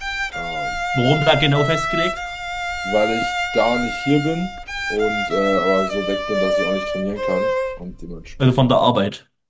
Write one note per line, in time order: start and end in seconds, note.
0.00 0.31 G5
0.32 1.54 F5
1.54 2.15 E5
2.15 4.65 F5
4.67 4.98 G5
4.99 5.30 F5
5.30 5.89 E5
5.89 7.14 D5
7.16 7.79 C5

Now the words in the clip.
Ähm, Worum da genau festgelegt? weil ich da nicht hier bin und äh, aber so weg bin, dass ich auch nicht trainieren kann und Also von der dementsprechend, Arbeit.